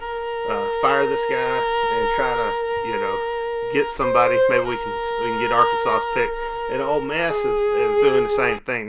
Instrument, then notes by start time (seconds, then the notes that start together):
violin
0.00 A#4
4.00 C5
4.65 A#4
7.27 G#4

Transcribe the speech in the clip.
uh, fire this guy and try to, you know, get somebody. Maybe we can we can get Arkansas's pick." And Ole Miss is is doing the same thing.